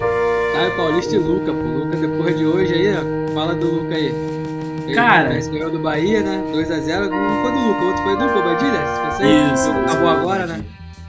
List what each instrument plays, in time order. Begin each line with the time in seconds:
0.00 tuba A#3, trombone F4, horn A#4, trumpet D5
1.03 tuba D#3, trombone D#4, trumpet G5
6.07 tuba D#4
7.09 tuba D4, trombone F4, trumpet A#5
8.14 tuba A#3, horn D5, trumpet G5
9.21 tuba C4, trombone E4, horn C5
9.73 horn G4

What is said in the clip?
Caio Paulista e Luca, pô. Luca, depois de hoje aí, ó. Fala do Luca aí. Ele Cara. ganhou do Bahia, né? 2x0. Um foi do Luca, o outro foi do Bobadilha? Foi isso aí? Isso. O jogo isso, acabou agora, né?